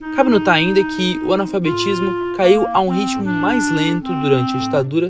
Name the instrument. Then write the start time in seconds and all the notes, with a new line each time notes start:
clarinet
0.00 D#4
1.62 F4
2.41 A#3
2.86 C4
3.23 D4
4.01 C4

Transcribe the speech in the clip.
Cabe notar ainda que o analfabetismo caiu a um ritmo mais lento durante a ditadura